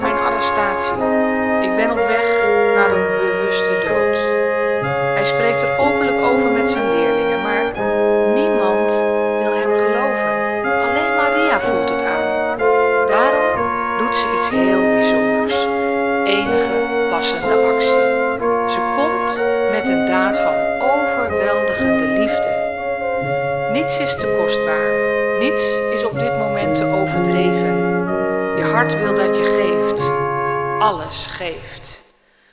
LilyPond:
<<
  \new Staff \with { instrumentName = "trumpet" } { \time 4/4 \tempo 4 = 62 cis''4 dis''4 f''4 dis''4~ | dis''4 f''2 g''4 | gis''2 dis''4 f''4 | fis''4 f''8 dis''8 cis''4 dis''4 |
f''4 fis''4 f''4 cis''4 | fis''4 f''4 dis''4 f''4~ | f''4 dis''2 f''4~ | f''4 dis''2 cis''4 | }
  \new Staff \with { instrumentName = "horn" } { \time 4/4 gis'2 cis''2 | c''4 cis''4 gis'4 ais'4 | c''2. cis''4~ | cis''4 c''4 ais'4 gis'4~ |
gis'4 ais'4 c''4 ais'4 | cis''8 dis''4 cis''8 c''8 dis''4 cis''16 c''16 | cis''4 c''2 cis''4 | gis'4 ais'4 gis'2 | }
  \new Staff \with { instrumentName = "trombone" } { \time 4/4 f'4 dis'4 ais'2 | gis'2 cis'2 | dis'2 gis'2 | cis'8 dis'8 f'2 dis'4 |
cis'2 c'4 f'4 | ais'8 gis'2.~ gis'8~ | gis'1 | cis'2 c'4 f'4 | }
  \new Staff \with { instrumentName = "tuba" } { \time 4/4 cis'4 c'4 ais8 gis8 fis4 | gis4 cis4 cis'8 c'8 ais4 | gis2. cis'4 | ais4 a4 ais4 c'4 |
cis'4 ais4 a4 ais4~ | ais8 c'8 cis'4 gis8 c'8 cis'4 | cis4 gis2 cis8 dis8 | f4 fis8 dis8 gis4 cis4 | }
>>